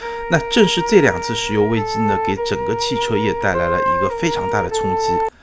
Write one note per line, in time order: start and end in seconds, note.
0.00 1.75 A#4
1.75 2.34 A4
2.36 3.53 A#4
3.53 4.09 C5
4.09 4.68 A#4
4.70 5.29 A4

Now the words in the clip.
那正是这两次石油危机呢，给整个汽车业带来了一个非常大的冲击。